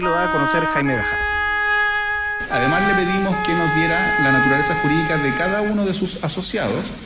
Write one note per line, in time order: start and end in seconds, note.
0.01 0.83 D#4
0.84 2.48 G#4
2.49 3.30 G4
3.30 5.72 G#4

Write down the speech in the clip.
lo da a conocer Jaime Gajardo. Además le pedimos que nos diera la naturaleza jurídica de cada uno de sus asociados,